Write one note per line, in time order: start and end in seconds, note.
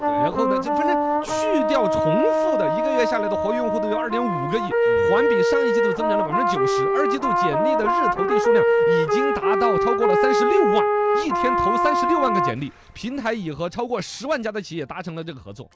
0.00 0.31 D4
0.34 0.64 C4
0.64 1.26 D4
1.28 4.09 D#4
4.09 4.70 F4
4.70 5.95 A#4
5.97 6.29 D#4
6.31 6.55 F4
6.55 7.18 G4
7.22 7.51 F4
7.51 7.82 D#4
7.84 8.16 F4
8.16 8.29 G4
8.29 8.43 G#4
8.43 9.06 A#4
9.07 9.39 G#4
9.41 10.00 G4
10.00 11.25 G#4
11.30 12.55 F4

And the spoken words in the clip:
对然后呢，这反正去掉重复的，一个月下来的活跃用户都有二点五个亿，嗯环比上一季度增长了百分之九十。二季度简历的日投递数量已经达到超过了三十六万，一天投三十六万个简历。平台已和超过十万家的企业达成了这个合作。